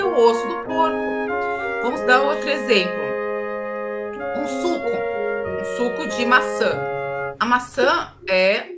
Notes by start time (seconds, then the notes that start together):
0.00 A#3 F4 A#4 C#5
0.64 C4 D#4 G#4 G#5
1.28 C#4 F4 F5
1.59 G4 A#4
1.90 G#3 G#4 C5 D#5
4.15 C#4 C#5 F5
4.47 C4
4.82 A#3 A#4
5.13 G#3
5.44 F#3 D#5
6.07 G#3 G#4 C5
6.71 C#3 C#5 F5